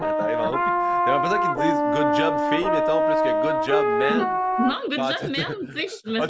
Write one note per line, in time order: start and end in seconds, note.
0.00 0.52 D#4
0.52 1.56 F4
1.56 2.62 D4
2.63 3.68 D#4
3.68 4.19 G#4
4.19 4.71 F#4